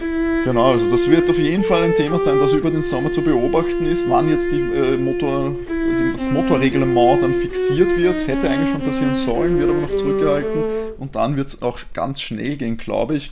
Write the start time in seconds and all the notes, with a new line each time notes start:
0.00 E4
0.49 F4
1.57 A4
2.07 G4
2.63 F4
5.68 E4
6.17 C4
6.71 F4
7.50 F#4
7.76 F4
8.02 D#4
8.28 C#4
8.79 C4
9.35 F3
9.88 G3
10.40 A3